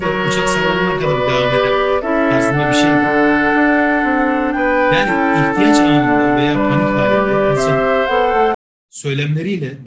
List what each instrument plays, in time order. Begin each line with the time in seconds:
0.00 bassoon F#3, clarinet F#4, oboe A#4, flute C#5
1.00 bassoon B3, oboe B4, flute D5
1.50 clarinet G4
2.01 bassoon C#4, clarinet E4, oboe A4, flute E5
2.51 bassoon D4, clarinet D4, flute F#5
3.01 bassoon D3
3.54 bassoon D4
4.03 bassoon C4
4.52 bassoon B3, oboe B4, flute G5
5.05 bassoon C#4, clarinet E4, oboe A4
5.53 bassoon D4, clarinet D4, flute F#5
6.05 bassoon D3
6.53 bassoon G3, oboe B4, flute D5
7.07 clarinet G4
7.54 bassoon C4, oboe C5, flute E5
8.06 bassoon B3, clarinet A4, flute F#5
8.33 bassoon A3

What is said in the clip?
de uçak sallanana kadar devam eder tarzında bir şeydi. Yani ihtiyaç anında veya panik halinde insan söylemleriyle,